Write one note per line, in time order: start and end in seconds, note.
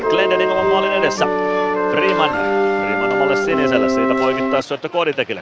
0.00 0.58 A3
0.00 1.16 D#4
0.00 0.59 F#4
0.00 1.17 C5
0.59 1.15 G3
0.59 1.15 G4
1.15 2.31 F#3
1.15 3.47 D4
1.15 2.31 A4
1.15 1.75 D5
1.75 2.32 C5
2.32 3.48 G3
2.32 4.61 G4
2.32 3.48 F5
3.49 4.61 C4
3.49 4.61 E5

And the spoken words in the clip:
Glendening oman maalin edessä. Freeman. Freeman omalle siniselle. Siitä poikittaisi syöttö Koditekille.